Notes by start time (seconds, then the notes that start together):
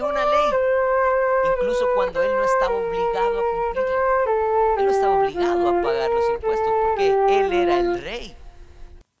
0.00 D5
0.51 C5
1.55 B4
2.14 C5
2.67 A#4
3.75 C5
4.26 A4
4.76 G4
5.33 F4
5.83 A#4
6.42 A4
6.96 G4
7.48 F4